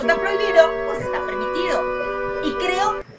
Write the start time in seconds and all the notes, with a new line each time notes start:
0.00 A#3 G4 C#5 E5
1.00 B3 F#4 B4 D5
2.03 G4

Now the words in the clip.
está prohibido, pues está permitido. Y creo,